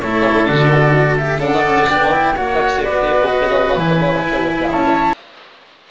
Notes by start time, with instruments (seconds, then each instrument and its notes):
0.00 double bass A3, cello E4, oboe A4, flute C#5
0.46 double bass D3, cello F#4, flute D5
1.17 cello G4, flute E5
1.39 double bass D4, cello A4, oboe D5, flute F#5
1.64 double bass C#4
1.89 double bass B3, cello D4, flute G5
2.11 cello E4
2.35 double bass A#3, cello F#4, oboe C#5, flute F#5
2.83 double bass B3, oboe B4, flute D5
3.26 flute D#5
3.76 double bass E3, cello E4, flute G#5
4.23 double bass E4
4.70 double bass C#4, oboe C#5, flute A5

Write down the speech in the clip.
ta religion ou ton acte soit accepté auprès d'Allah ta'ala?